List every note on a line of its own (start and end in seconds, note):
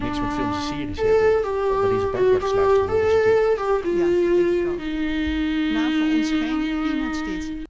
0.00 0.95 D4
0.97 1.43 A4
1.43 2.14 G4
2.14 2.38 F#4
2.41 2.88 G4
2.88 3.57 A4
3.57 3.81 G4
3.84 4.78 F4
4.78 7.66 D#4